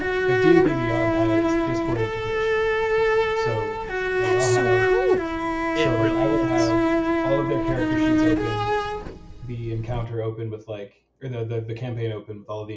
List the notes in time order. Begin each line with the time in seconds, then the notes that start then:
0.00 F#4
0.67 E4
1.96 A4
3.88 F#4
5.17 E4
7.76 D#4
8.37 G#4